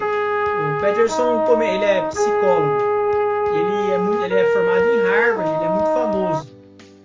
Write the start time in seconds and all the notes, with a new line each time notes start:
0.00 G#4
1.08 D#4
2.15 G#4
4.29 A#4
5.36 D#4